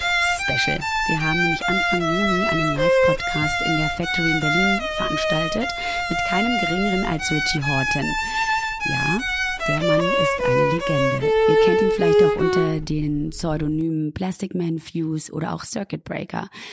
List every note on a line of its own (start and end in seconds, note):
0.00 0.38 F5
0.38 0.78 G5
0.81 1.19 A5
1.19 1.59 G5
1.61 2.00 F5
2.00 2.77 E5
2.77 3.17 C5
3.18 3.98 F5
4.02 4.41 F#5
4.41 4.79 F5
4.79 5.59 D#5
5.60 7.18 F5
7.18 7.58 F#5
7.61 8.01 G#5
8.01 8.79 A5
8.79 9.19 G#5
9.19 9.59 F#5
9.59 9.79 E5
9.81 9.99 D5
9.99 10.38 C#5
10.38 10.78 B4
10.80 11.20 C#5
11.20 11.97 A4
11.97 12.37 G#4
12.39 12.79 F#4